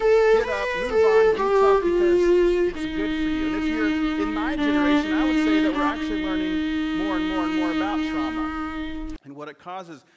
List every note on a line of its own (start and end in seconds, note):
0.00 0.44 A4
0.44 0.90 B4
0.90 1.36 A4
1.37 1.81 G4
1.81 2.73 F4
2.75 4.57 D#4
4.57 5.03 D4
5.03 5.72 D#4
5.74 5.94 D4
5.94 9.14 D#4